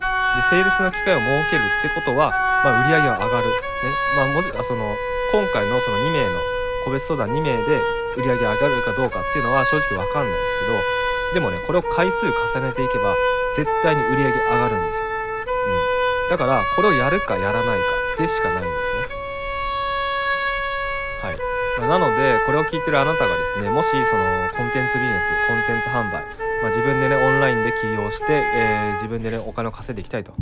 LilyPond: \new Staff \with { instrumentName = "oboe" } { \time 4/4 \tempo 4 = 66 fis'4 gis'4. fis'4 b'8 | cis''4 b'2. | ais'4 b'4 cis''4 b'4~ | b'4 ais'4 b'4 a'4~ |
a'4 b'4 cis''4 b'4 | a'8 b'8 cis''2~ cis''8 b'8 | a'4 b'4 a'4 gis'4~ | gis'4 a'2 gis'4 | }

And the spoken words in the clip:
でセールスの機会を設けるってことは、まあ、売り上げは上がる。ねまあ、もしあその今回のその2名の 個別相談2名で売り上げ上がるかどうかっていうのは正直分かんないですけど でもねこれを回数重ねていけば絶対に売り上げ上がるんですよ。うん、だからこれをやるかやらないかでしかないんですね。はい、まあ、なのでこれを聞いてるあなたがですねもしそのコンテンツビジネスコンテンツ販売、まあ、自分でねオンラインで起業して、えー、自分でねお金を稼いでいきたいと。